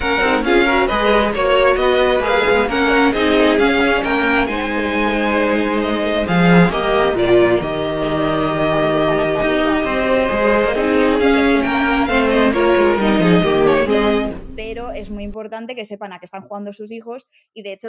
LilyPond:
<<
  \new Staff \with { instrumentName = "violin" } { \time 4/4 \tempo 4 = 134 fis''4 f''4 dis''4 cis''4 | dis''4 f''4 fis''4 dis''4 | f''4 g''4 gis''2~ | gis''4 dis''4 f''4 dis''4 |
d''4 dis''2.~ | dis''1~ | dis''4 f''4 g''4 f''8 dis''8 | cis''4 dis''4. cis''8 dis''4 | }
  \new Staff \with { instrumentName = "violin" } { \time 4/4 ais'4 gis'8 ais'8 b'4 cis''4 | b'2 ais'4 gis'4~ | gis'4 ais'4 c''2~ | c''2. ais'4~ |
ais'1~ | ais'2 c''2 | gis'2 ais'4 c''4 | ais'4. gis'8 g'4 gis'4 | }
  \new Staff \with { instrumentName = "viola" } { \time 4/4 cis'8 dis'8 f'8 fis'8 gis'4 fis'4~ | fis'4 gis'4 cis'4 dis'4 | cis'2 dis'2~ | dis'2 gis'4 g'4 |
f'4 g'2.~ | g'2. gis'4 | dis'4 cis'2 c'4 | f'4 dis'4 ais4 c'4 | }
  \new Staff \with { instrumentName = "cello" } { \time 4/4 ais8 c'8 cis'4 gis4 ais4 | b4 ais8 gis8 ais4 c'4 | cis'4 ais4 gis2~ | gis2 f4 ais4 |
ais,4 dis2.~ | dis4 dis'4 c'4 gis8. ais16 | c'4 cis'4 ais4 a4 | ais8 gis8 g8 f8 dis4 gis4 | }
>>